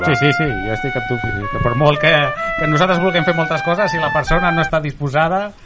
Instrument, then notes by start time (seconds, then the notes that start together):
trumpet
0.00 F5
0.47 F#5
1.41 C#5
1.92 D5
2.36 E5
2.86 F#5
3.52 G5
3.77 A5
4.26 G5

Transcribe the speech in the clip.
Sí, sí, sí, jo estic amb tu, que per molt que, que nosaltres vulguem fer moltes coses, si la persona no està disposada,